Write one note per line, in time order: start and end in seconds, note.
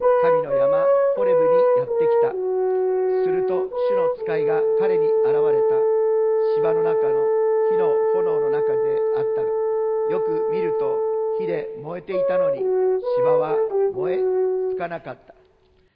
0.00 0.47 B4
0.47 1.15 C#5
1.15 1.85 B4
1.87 2.30 A#4
2.30 3.70 F#4
3.71 4.17 B4
4.18 12.08 A4
12.10 12.56 C#5
12.56 13.02 F#4
13.02 13.47 B4
13.47 13.70 A4
13.70 13.92 G4
13.92 14.85 F#4